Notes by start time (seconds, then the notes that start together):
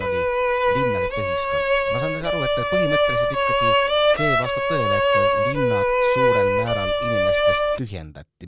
0.00 B4
1.10 C#5
2.24 D5
3.33 C#5
3.88 D5
4.16 E5
4.44 C#5
5.54 B4
6.66 D5